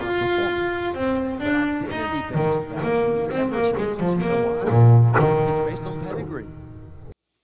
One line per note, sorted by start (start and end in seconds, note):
0.00 0.94 F4
0.94 1.39 C4
1.39 1.86 D4
1.90 2.34 D#4
2.34 2.81 D#3
2.83 3.29 A#3
3.30 3.51 C4
3.51 3.75 A#3
3.77 4.00 G#3
4.00 4.21 F3
4.21 4.68 A#3
4.69 5.16 A#2
5.18 6.12 D#3